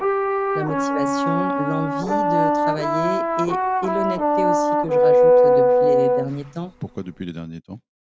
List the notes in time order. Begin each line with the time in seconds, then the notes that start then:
0.00 G4
0.67 C#4
2.07 D4
2.78 E4
3.49 F#4
3.84 E4
4.18 D4
4.87 B3